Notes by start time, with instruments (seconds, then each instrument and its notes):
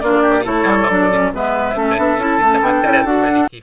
0.00 bassoon A#3, clarinet D4, oboe F4, flute D5
0.21 oboe G4
0.43 bassoon A3, clarinet E4, oboe A4, flute C#5
0.65 bassoon G3
0.88 bassoon F#3, clarinet D4, flute D5
1.11 clarinet C#4
1.33 bassoon G#3, clarinet B3, oboe B4, flute E5
1.74 bassoon A3, clarinet C#4, oboe A4
1.96 bassoon B3, clarinet D4
2.17 bassoon C#4, clarinet E4, flute A5
2.40 bassoon A3, clarinet C#4
2.61 bassoon B3, clarinet D4, flute G5
2.83 bassoon C#4, clarinet E4
3.04 bassoon D4, clarinet F#4, flute F#5
3.27 clarinet D4